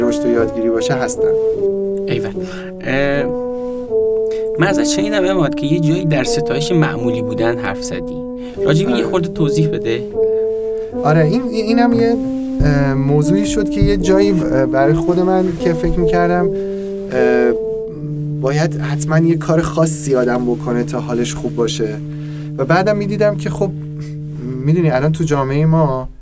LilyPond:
\new Staff \with { instrumentName = "tuba" } { \time 4/4 \tempo 4 = 77 d'8 cis'8 b8 a8 g4 fis4 | b4 a4 d'2 | ais4 b2 g4 | gis4 a4 b4 c'4~ |
c'4 d'4 dis'4 e'4 | b8 a8 g4 a4 d4~ | d1~ | d1 | }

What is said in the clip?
رشد و یادگیری باشه هستم. ایول. من ازت شنیدم اماد که یه جایی در ستایش معمولی بودن حرف زدی. راجب آره. یه خورده توضیح بده. آره این اینم یه موضوعی شد که یه جایی برای خود من که فکر می‌کردم باید حتما یه کار خاصی آدم بکنه تا حالش خوب باشه. و بعدم می‌دیدم که خب می‌دونی الان تو جامعه ما